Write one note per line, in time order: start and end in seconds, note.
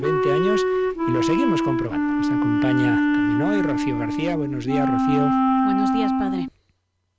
0.00 0.92 F#4
0.94 1.87 E4
1.89 4.64 D4
4.64 6.48 C4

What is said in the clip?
20 años y lo seguimos comprobando. Nos acompaña también hoy Rocío García. Buenos días, Rocío. Buenos días, Padre.